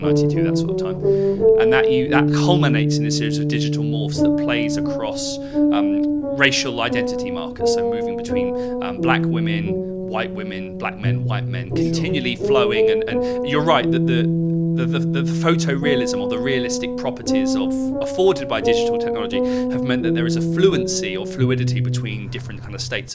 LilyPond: \new Staff \with { instrumentName = "tuba" } { \time 4/4 \tempo 4 = 87 d8 e8 fis8 g8 a4 d4~ | d2 d'4 cis'4 | d'4 cis'4 b4 ais4 | b4 e4 fis2 |
b,4 e8 fis8 gis8 a8 b4 | e2. b4~ | b4 c'4 cis'4 ais4 | b4 e4 fis4 b,4 | }